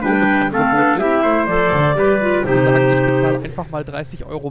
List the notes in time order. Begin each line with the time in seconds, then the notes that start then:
0.00 G3 D4 B4 G5
0.50 A3 C4 A4 F5
0.73 B3 D4
0.98 C4 E4 G4 E5
1.22 A3 C5
1.45 F3 A4 D5
1.72 D3
1.94 G3 G4 B4
2.21 F4
2.43 C3 D#4 G4 C5